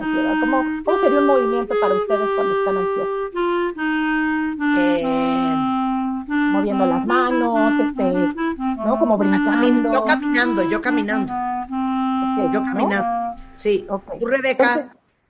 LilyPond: \new Staff \with { instrumentName = "clarinet" } { \time 4/4 \tempo 4 = 144 dis'2 g'2 | gis'4 g'2. | f'4 dis'2 d'4 | c'2. d'4 |
c'4 f'8 e'8 d'4 c'8 d'8 | e'8 c'8 a4 d'2 | c'8 d'8 e'4 d'8 c'8 b4 | c'2. ais4 | }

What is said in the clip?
ansiedad, cómo, cómo sería un movimiento para ustedes cuando están ansiosos. Eh... Moviendo las manos, este, ¿no? Como brincando. Yo caminando, yo caminando. yo caminando. Sí. ¿Tú, Rebeca?